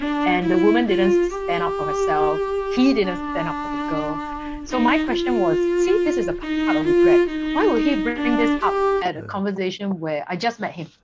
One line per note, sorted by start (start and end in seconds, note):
0.00 0.41 D4
0.43 0.86 E4
0.88 1.30 F4
1.30 3.03 G4
3.03 4.66 D4
4.71 5.08 D#4
5.08 6.38 F4
6.42 6.84 D#4
6.84 7.26 F4
7.26 8.13 D#4
8.16 8.60 D4
8.61 9.02 G4